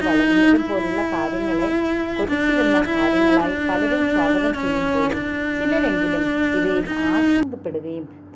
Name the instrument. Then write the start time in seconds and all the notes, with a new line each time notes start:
cello
0.00 D#4
0.56 E4
2.27 D4
2.85 E4
3.40 D4
4.54 C#4
5.12 D4
6.86 D#4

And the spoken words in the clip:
വളരുന്നതും പോലുള്ള കാര്യങ്ങളെ കൊതിച്ചിരുന്ന കാര്യങ്ങളായി പലരും സ്വാഗതം ചെയ്യുമ്പോഴും ചിലരെങ്കിലും ഇവയിൽ ആശങ്കപ്പെടുകയും